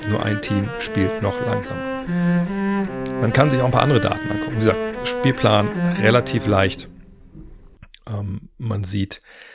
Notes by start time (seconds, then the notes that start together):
0.00 D#4
0.22 D4
0.46 C4
0.64 A#3
0.85 A3
1.22 B3
1.64 C4
2.06 F3
2.46 G3
2.87 C3
3.28 C4
3.74 D4
4.11 D#4
4.53 A3
4.94 B3
5.35 C4
5.55 G#3
5.74 F3
5.95 G3
6.15 C3